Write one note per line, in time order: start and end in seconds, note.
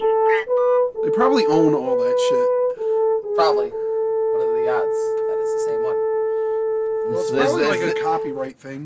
0.00 0.46 A4
0.46 0.92 B4
0.94 1.83 A4
1.83 2.76 B4
2.77 3.23 A4
3.23 3.69 G#4
3.70 8.53 A4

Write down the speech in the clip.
press They probably own all that shit. Probably. What are the odds that it's the same one? Well, it's This- probably this- like a copyright And thing.